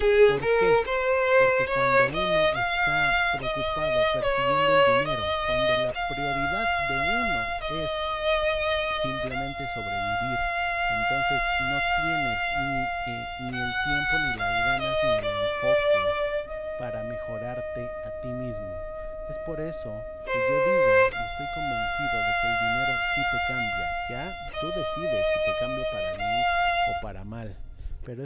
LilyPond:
\new Staff \with { instrumentName = "violin" } { \time 4/4 \tempo 4 = 71 gis'8 ais'8 c''4 cis''8 dis''8 f''4 | dis''4 cis''4 dis''4 f''4~ | f''4 dis''2 f''4~ | f''1 |
fis''4 f''8 dis''8 d''4. dis''8~ | dis''1 | c''4 f''2.~ | f''4 dis''2 f''4 | }